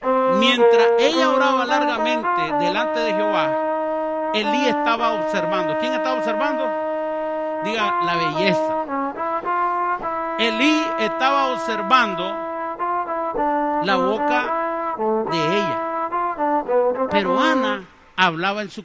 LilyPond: \new Staff \with { instrumentName = "trombone" } { \time 4/4 \tempo 4 = 108 c'4 ais4 c'4 d'8 dis'8 | f'8 d'8 dis'2. | d'4 dis'2.~ | dis'2 f'4 dis'4 |
cis'8 e'8 f'4 e'2~ | e'2. f'8 e'8 | d'4 c'8 d'8 e'4 a8 e'8~ | e'4 f'8 d'8 b8 c'16 d'16 c'4 | }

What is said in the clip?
Mientras ella oraba largamente delante de Jehová, Elí estaba observando. ¿Quién estaba observando? Diga la belleza. Elí estaba observando la boca de ella. Pero Ana hablaba en su